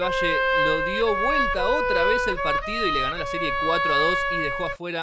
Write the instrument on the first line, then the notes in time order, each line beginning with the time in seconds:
oboe
0.00 C5
1.04 C#5
1.56 B4
2.36 C#5
2.61 D#5
3.16 C#5